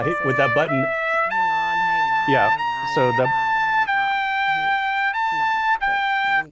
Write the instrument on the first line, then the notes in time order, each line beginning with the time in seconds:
trumpet
0.00 D5
0.67 E5
1.30 A5
2.57 A#5
3.23 A5
3.86 G5
5.13 A5
5.80 G5